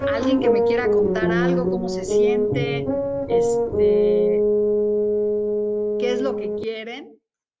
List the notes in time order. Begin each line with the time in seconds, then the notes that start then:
0.00 C#4
0.20 C4
0.42 A#3
0.82 G#3
1.04 F#3
1.21 F3
1.64 F#3
2.08 G#3
2.51 C#3
2.86 C#4
3.29 A#3
3.72 G#3